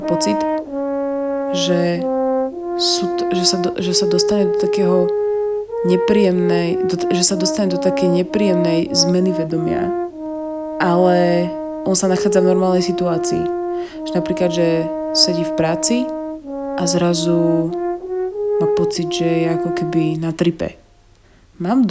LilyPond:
\new Staff \with { instrumentName = "horn" } { \time 4/4 \tempo 4 = 95 dis'4 cis'2 c'4 | f'2 gis'2~ | gis'4 ais'4 gis'8 fis'8 f'8 dis'8 | cis'4 dis'4 cis'8 dis'8 f'4 |
dis'2. gis'4 | f'2 dis'2~ | dis'2 cis'4 dis'4 | f'8 fis'8 gis'4 f'2 | }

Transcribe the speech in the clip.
má pocit, že sú že, sa do, že sa dostane do takého nepríjemnej, do, že sa dostane do takej nepríjemnej zmeny vedomia, ale on sa nachádza v normálnej situácii. Že napríklad, že sedí v práci a zrazu má pocit, že je ako keby na tripe. Mám